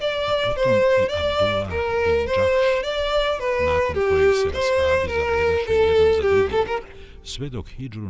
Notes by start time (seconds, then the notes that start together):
0.00 D5
0.56 C5
1.08 D5
1.70 A#4
2.26 C5
2.83 D5
3.39 B4
3.94 G4
4.53 C5
5.07 A#4
5.66 A4
6.21 G4
6.51 A4
6.67 A#4